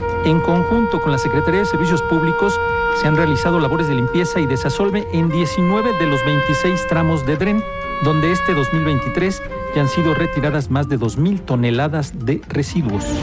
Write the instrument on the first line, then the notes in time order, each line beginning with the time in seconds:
oboe
0.00 A#4
5.29 C5
7.41 C#5
9.49 C5